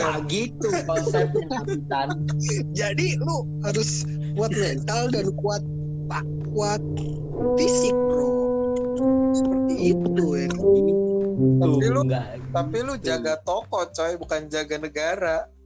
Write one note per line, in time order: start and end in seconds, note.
0.00 7.39 D3
7.39 8.98 B3
8.98 9.78 C4
9.80 10.60 F3
10.61 11.37 G3
11.37 12.17 C3